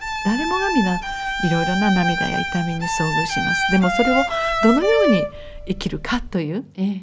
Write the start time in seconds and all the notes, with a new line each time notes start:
0.00 A5
1.02 G5
2.80 A5
3.29 G5
3.81 F5
4.30 E5
4.81 D5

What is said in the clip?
誰もが皆いろいろな涙や痛みに遭遇します。でもそれをどのように生きるかという、ええ。